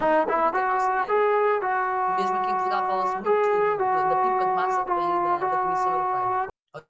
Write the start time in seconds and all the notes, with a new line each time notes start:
0.00 D#4
0.29 E4
0.53 F#4
1.07 G#4
1.61 F#4
3.25 G#4
3.78 F#4
4.86 F4
5.41 F#4